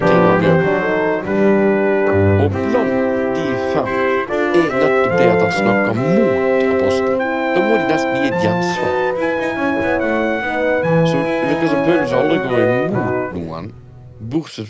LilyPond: <<
  \new Staff \with { instrumentName = "trumpet" } { \time 4/4 \tempo 4 = 144 g'4 c''2 b'4~ | b'2 g'2~ | g'4~ g'16 c''4 d''4 e''8.~ | e''16 f''2 e''4.~ e''16~ |
e''4~ e''16 g''2~ g''8. | a''2 gis''2 | fis''2 gis''2~ | gis''4 fis''4 dis''4 b'4 | }
  \new Staff \with { instrumentName = "horn" } { \time 4/4 d'4 g'4 a'4 g'4~ | g'2 e'2~ | e'4~ e'16 g'4 a'8 b'8 c''8.~ | c''4~ c''16 b'4 c''4.~ c''16~ |
c''1~ | c''4 b'2 cis''4~ | cis''4 b'2. | cis''2 b'4 fis'4 | }
  \new Staff \with { instrumentName = "horn" } { \time 4/4 b4 c'8 d'8 dis'4 d'4~ | d'2 c'2~ | c'2~ c'16 f'4 g'8.~ | g'16 a'4 d'4 g'4.~ g'16~ |
g'4~ g'16 e'2~ e'8. | f'4 fis'4 e'2~ | e'4 dis'4 e'2~ | e'4 fis'2 dis'4 | }
  \new Staff \with { instrumentName = "double bass" } { \time 4/4 f4 e8 fis4. g4~ | g4 g,4 c'2~ | c'4~ c'16 e'4 d'4 c'8.~ | c'16 f4 g4 c'4.~ c'16~ |
c'1 | f4 dis'4 e'8 dis'8 cis'8 b8 | a4 b4 e4 e'8 dis'8 | cis'8 b8 ais8 fis8 b4 b,4 | }
>>